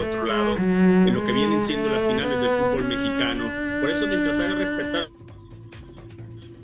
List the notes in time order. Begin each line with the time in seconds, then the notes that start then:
0.00 A3
0.28 G#3
0.58 F#3
1.14 G#3
1.69 A3
2.22 B3
2.80 C#4
3.35 D4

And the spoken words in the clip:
otro lado en lo que vienen siendo las finales del fútbol mexicano. Por eso mientras haga respetar